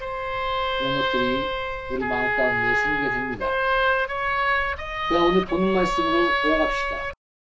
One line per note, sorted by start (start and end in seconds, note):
0.00 2.00 C5
2.00 3.36 G#4
3.40 4.08 C5
4.08 4.76 C#5
4.77 5.45 D#5
5.48 7.13 C#5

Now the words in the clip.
이런 것들이 우리 마음 가운데 생기게 됩니다. 그냥 오늘 보는 말씀으로 돌아갑시다.